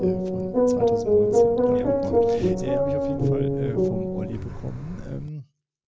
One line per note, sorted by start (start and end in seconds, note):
0.00 0.54 F#3
0.54 0.79 B3
0.79 1.05 A#3
1.05 1.32 G#3
1.33 1.56 A#3
1.56 1.83 B3
1.84 2.11 C#4
2.12 2.39 A#3
2.42 2.66 F#3
2.66 3.19 C#4
3.20 3.74 C#3
3.75 4.29 F#3